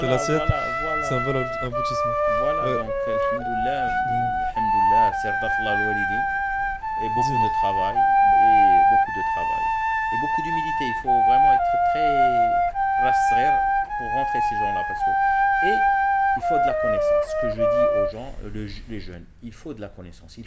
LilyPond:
\new Staff \with { instrumentName = "flute" } { \time 4/4 \tempo 4 = 106 e''2. d''4~ | d''4 cis''4 fis''2 | a''4 g''2. | a''2 g''2 |
a''2.~ a''8 g''8~ | g''8 f''2 g''4.~ | g''8 gis''2 g''4.~ | g''4 f''8 dis''8 d''8 dis''8 d''4 | }